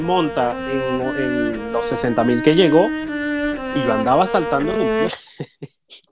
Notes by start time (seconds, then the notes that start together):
0.00 A#3
0.51 C4
1.02 D4
1.55 A#3
2.06 D#4
3.07 D4
3.56 C4
4.08 A#3
4.62 A3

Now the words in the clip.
monta en, en los 60 mil que llegó y yo andaba saltando en un pie.